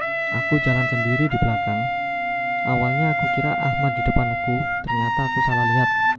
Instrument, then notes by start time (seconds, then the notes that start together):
trumpet
0.00 E5
1.30 F5
4.87 A#5
5.50 A5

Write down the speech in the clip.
Aku jalan sendiri di belakang. Awalnya aku kira Ahmad di depan aku, ternyata aku salah lihat.